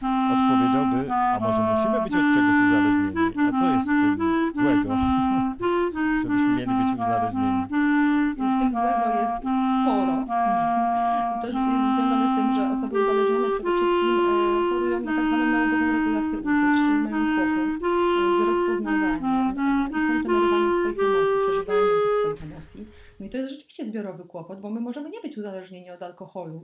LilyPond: \new Staff \with { instrumentName = "clarinet" } { \time 4/4 \tempo 4 = 86 c'4. b8 a4 d'4~ | d'8 e'16 d'16 c'8 d'8 e'8 d'8 c'4 | f'8 dis'8 d'8 c'8 ais8 c'8 d'4 | c'8 ais4 c'4~ c'16 ais4~ ais16~ |
ais8 c'2 g'4 f'8~ | f'4. dis'2 d'8~ | d'8 dis'4 f'4. dis'8 c'8 | cis'8 dis'8 f'4 g'4 gis'4 | }